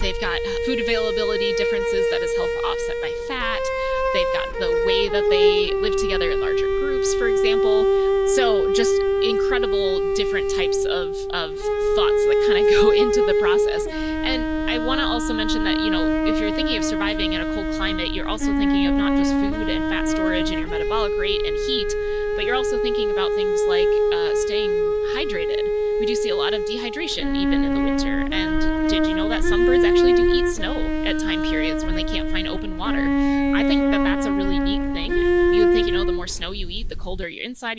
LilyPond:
\new Staff \with { instrumentName = "viola" } { \time 4/4 \tempo 4 = 53 ais'2. c''4 | ais'8 gis'8 g'2.~ | g'2~ g'16 gis'4.~ gis'16~ | gis'16 dis'2.~ dis'8.~ |
dis'16 cis'4 dis'4 gis'4.~ gis'16~ | gis'1 | cis'4 dis'4 f'4 dis'4~ | dis'4 cis'2 f'4 | }